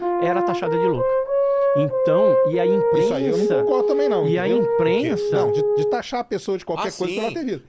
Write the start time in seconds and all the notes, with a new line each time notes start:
0.00 F4
0.63 A#4
0.96 C5
1.26 C#5
1.90 C5
2.52 A#4
3.18 G#4
4.41 A#4
5.05 G#4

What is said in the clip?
era taxada de louca. Então, e a imprensa. Isso aí eu não concordo também não. E a entendeu? imprensa. Não, de, de taxar a pessoa de qualquer Ah, coisa sim, pela ter visto.